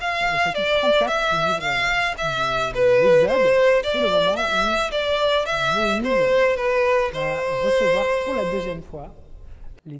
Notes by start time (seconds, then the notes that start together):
0.00 F5
0.54 D5
1.07 E5
1.60 F5
2.17 E5
2.74 B4
3.27 C5
3.83 D5
4.36 E5
4.91 D5
5.45 E5
6.04 C5
6.56 B4
7.13 C5